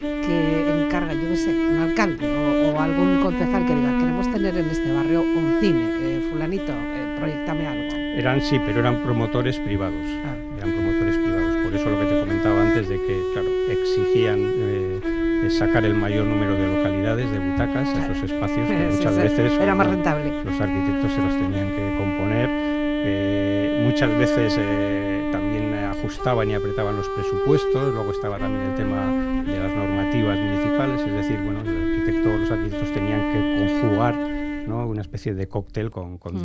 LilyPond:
\new Staff \with { instrumentName = "viola" } { \time 4/4 \tempo 4 = 55 d'4 e'4 d'8 cis'8 b4 | e'2 d'2~ | d'4.~ d'16 e'4 d'8 e'8 fis'16~ | fis'4.~ fis'16 e'4 d'4 cis'16~ |
cis'8. d'2 cis'4 d'16~ | d'1 | g'2 c'4 d'4~ | d'4 e'4 d'2 | }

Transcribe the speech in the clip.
que encarga, yo qué sé, un alcalde o, algún concejal que diga, queremos tener en este barrio un cine, eh, fulanito, eh, proyectame algo. Eran sí, pero eran promotores privados, ah. eran promotores privados. Por eso lo que te comentaba antes de que, claro, exigían... Eh, sacar el mayor número de localidades, de butacas, a esos espacios que muchas veces era más rentable. Los arquitectos se las tenían que componer muchas veces eh, también ajustaban y apretaban los presupuestos, luego estaba también el tema de las normativas municipales, es decir, bueno, el arquitecto, los arquitectos tenían que conjugar ¿no? una especie de cóctel con, con hmm.